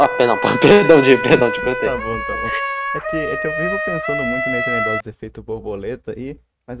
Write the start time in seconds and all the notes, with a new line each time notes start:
0.00 B4
1.98 C#5
3.02 D#5
4.02 E5